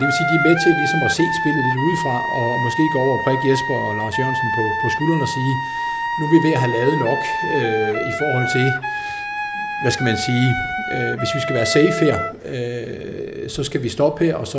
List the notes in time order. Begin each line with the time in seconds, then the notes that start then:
0.00 F5
0.55 G5
1.17 A5
1.76 A#5
4.11 A5
4.99 A#5
7.05 A5
7.63 G5
7.93 E5
8.19 F#5
8.81 G#5
9.98 F#5
11.17 E5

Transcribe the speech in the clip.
Det vil sige, de er med til ligesom at se spillet lidt udefra, og måske gå over og prikke Jesper og Lars Jørgensen på, på skulderen og sige, nu er vi ved at have lavet nok øh, i forhold til, hvad skal man sige, øh, hvis vi skal være safe her, øh, så skal vi stoppe her, og så,